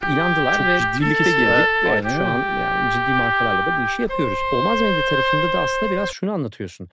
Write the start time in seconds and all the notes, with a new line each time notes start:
0.01 G4
1.00 A4
2.03 G4
4.09 C5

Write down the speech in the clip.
inandılar Çok ve birlikte kesim. girdik. Evet, aynen şu an yani ciddi markalarla da bu işi yapıyoruz. Olmaz medya tarafında da aslında biraz şunu anlatıyorsun.